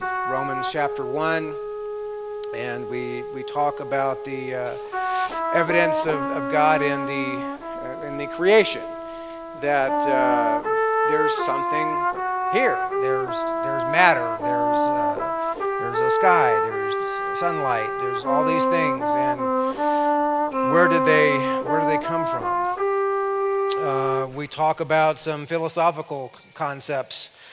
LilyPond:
\new Staff \with { instrumentName = "trombone" } { \time 4/4 \tempo 4 = 79 fis'4 gis'2.~ | gis'2~ gis'8 fis'8 e'8 dis'8 | cis'2 e'2~ | e'4 d'4 a'4 f'4 |
fis'4 g'8 e'4. d'4 | e'8 g'8 a'4 g'2 | c'4 d'8 c'8 d'4 c'4~ | c'8 d'8 e'8 f'8 g'2 | }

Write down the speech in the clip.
Romans chapter 1, and we, we talk about the uh, evidence of, of God in the, uh, in the creation, that uh, there's something here. There's, there's matter, there's, uh, there's a sky, there's sunlight, there's all these things, and where did they, where do they come from? Uh, we talk about some philosophical concepts.